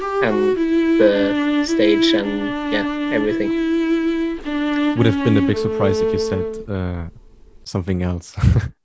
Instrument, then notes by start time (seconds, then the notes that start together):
viola
0.00 G4
0.29 F#4
0.56 E4
1.13 D4
1.67 E4
2.23 D4
3.28 E4
4.45 D4
4.96 C#4
5.52 A3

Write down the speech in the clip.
and the stage and yeah everything. Would have been a big surprise if you said uh, something else.